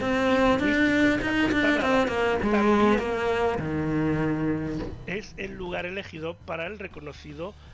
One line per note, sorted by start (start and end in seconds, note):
0.00 0.59 C4
0.59 1.19 D4
1.21 1.51 D#4
1.51 1.81 D4
1.81 2.07 C4
2.07 2.37 A#3
2.42 2.98 G#3
2.98 3.58 A#3
3.58 4.78 D#3